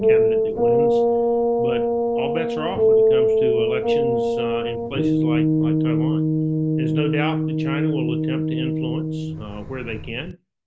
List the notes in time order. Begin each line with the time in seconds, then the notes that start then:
0.00 A3
0.56 A#3
2.75 A3
3.82 A#3
4.95 D#3